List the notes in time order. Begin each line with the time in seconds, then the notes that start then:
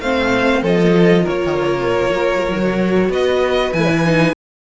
0.00 A3 C4 C5 F5
0.62 F3 F4 A4 D#5
1.23 A#3 A#4 C#5
2.47 F#3 F#4
3.09 B3 B4 D#5
3.72 E3 E4 G#5
4.05 D#4